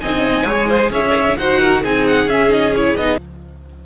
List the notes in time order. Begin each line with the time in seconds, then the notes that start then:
0.00 C4 D#4 D#5 G#5
0.44 G#3 G#4 C#5
0.68 C5
0.89 C#4 C#5 E5
1.37 D#4 F#4 C5 F#5
1.60 A#4
1.82 C4 D#4 G#4 G#5
2.06 F#5
2.26 C#4 E5
2.48 D#4 D#5
2.76 E4 C#5
2.96 B3 D#4 D#5